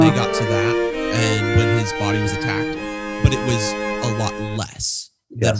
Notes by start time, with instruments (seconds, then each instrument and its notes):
0.00 cello G3, viola G4, violin A#4 D5
0.23 cello A3
0.45 cello A#3, viola F4
0.90 cello C4, viola D#4, violin D#5
1.15 violin A4 F5
1.38 cello D4, viola F4, violin A#4
1.82 cello D#4, viola D#4, violin G5
2.28 cello D#3
2.75 cello G#3, violin C5 G#5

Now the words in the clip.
they got to that, and when his body was attacked, but it was a lot less Yes.